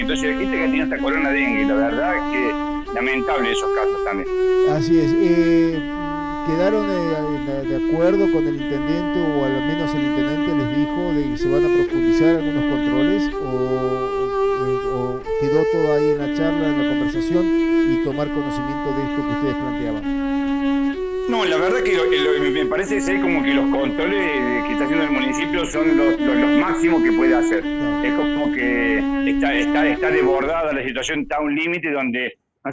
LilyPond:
\new Staff \with { instrumentName = "viola" } { \time 4/4 \tempo 4 = 63 c'4 cis'4 d'4 g'4~ | g'8 fis'8 e'4 d'2 | e'4 d'2. | f'8 e'8 d'4 g'2 |
a'4 d'4 e'4 d'4~ | d'4 cis'4 fis'2 | cis'4 d'2 e'8 d'8 | e'4 d'4 cis'4 d'8 fis'8 | }